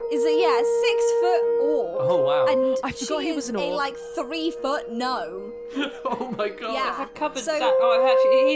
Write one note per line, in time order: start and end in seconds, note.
0.00 1.90 A#4
1.93 2.85 C5
2.85 7.61 A#4
7.61 8.55 C5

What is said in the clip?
is a yeah six foot orc. Oh, wow. And I forgot she he was an orc. a like three foot gnome. oh my god. Yeah. It's a cupboard. So- that, oh, actually, it